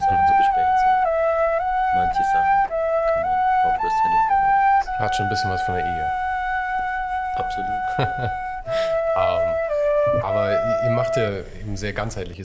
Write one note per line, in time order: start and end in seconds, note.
0.00 0.51 G5
0.51 1.05 F#5
1.05 1.59 E5
1.59 2.13 F#5
2.14 2.68 G5
2.69 3.23 E5
3.23 3.77 F#5
3.78 4.29 A5
4.29 4.83 G5
4.85 8.63 F#5
8.64 9.68 E5
9.68 10.22 D5
10.24 11.32 E5